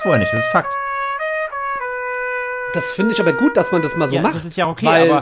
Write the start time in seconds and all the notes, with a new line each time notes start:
0.00 D#5
0.62 C#5
1.18 D#5
1.51 C#5
1.79 B4
2.98 A#4
3.56 B4